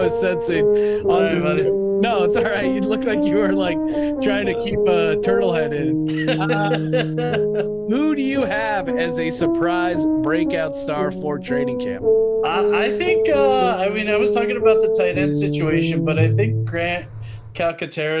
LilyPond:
\new Staff \with { instrumentName = "tuba" } { \time 4/4 \tempo 4 = 115 ais4 gis4 g8 f8 g4 | gis8 ais8 c'4 d'4 dis'8 d'8 | c'8 ais8 gis4 ais4 dis4~ | dis2 gis2 |
cis'4 b4 e'4 dis'4 | cis'4 fis4 b4 a4 | gis4 a8 gis8 fis4 gis4 | a4 d4 e4 a,4 | }